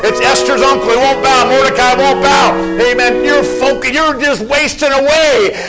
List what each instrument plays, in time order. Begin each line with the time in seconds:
0.00 bassoon B3, viola F#4 D#5, clarinet D#5
0.49 viola B4
0.98 bassoon E3, viola G#4, clarinet C#5
1.90 bassoon F#3, viola F#4 A#4
2.40 viola E4
2.87 bassoon B2, viola D#4 F#4, clarinet B4